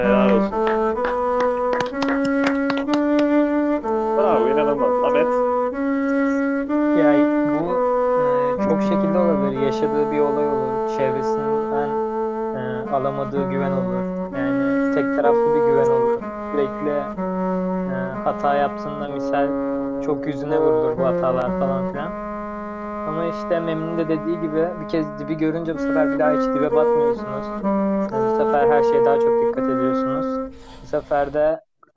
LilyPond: \new Staff \with { instrumentName = "bassoon" } { \time 4/4 \tempo 4 = 63 g8 a8 b4 cis'4 d'4 | a4 b4 cis'4 d'4 | b4 g4 a2~ | a4. gis8 fis4 cis'4 |
ais4 gis4 fis4 gis4 | cis4. dis8 f8 fis8 gis4~ | gis2. cis'8 c'8 | ais8 gis8 g8 a8 ais4 c'4 | }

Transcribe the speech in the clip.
helal olsun. Bravo inanılmaz. Ahmet. Ya bu e, çok şekilde olabilir. Yaşadığı bir olay olur. Çevresinden e, alamadığı güven olur. Yani tek taraflı bir güven olur. Sürekli e, hata yaptığında misal çok yüzüne vurulur bu hatalar falan filan. Ama işte Memin'in de dediği gibi bir kez dibi görünce bu sefer bir daha hiç dibe batmıyorsunuz. E, bu sefer her şeye daha çok dikkat ediyorsunuz. Bu sefer de